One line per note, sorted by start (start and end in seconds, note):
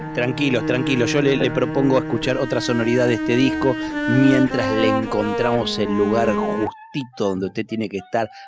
0.00 2.22 D#3
2.24 3.91 D#4
3.91 4.46 D4
4.49 5.03 C4
5.03 5.58 A#3
5.58 6.67 G#3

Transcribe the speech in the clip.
tranquilo, tranquilo. Yo le, le, propongo escuchar otra sonoridad de este disco mientras le encontramos el lugar justito donde usted tiene que estar